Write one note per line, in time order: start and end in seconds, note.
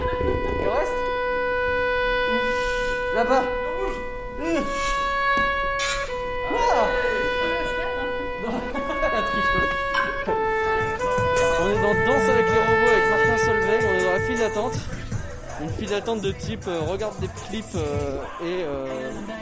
0.00 4.54 B4
4.54 6.06 C#5
6.08 8.73 B4
8.73 10.25 C#5
10.26 10.99 A4
10.99 11.74 B4
11.74 14.78 A4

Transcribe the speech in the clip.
Il reste Où? Là-bas. Le rouge Euh. Quoi Non, la tricheuse. On est dans Danse avec les robots avec Martin Solveig, on est dans la file d'attente. Une file d'attente de type euh, regarde des clips euh, et euh,